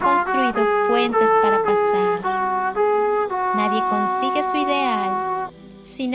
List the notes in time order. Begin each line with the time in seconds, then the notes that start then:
0.00 F4
0.26 F#4
0.55 G#4
1.12 A4
1.64 G#4
2.23 F#4
2.75 G#4
3.29 F#4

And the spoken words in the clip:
construido puentes para pasar. Nadie consigue su ideal sin